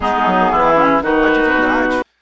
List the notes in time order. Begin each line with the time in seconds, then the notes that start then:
0.00 G#3 B3 D#4 G#4
0.25 F#3
0.51 E3 E4
0.75 C#4
1.01 D#3 D#4 F#4 B4
1.53 B2